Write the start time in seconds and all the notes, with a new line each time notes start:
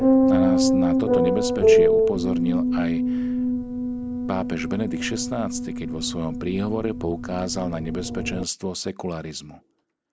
0.00 C4
1.06 B3
1.60 A3
2.12 B3